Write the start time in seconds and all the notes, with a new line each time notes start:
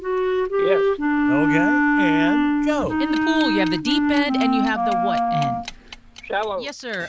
0.00 F#4
0.49 G4
0.97 D4
2.86 D#4
3.81 D4
4.24 C4
4.71 A#3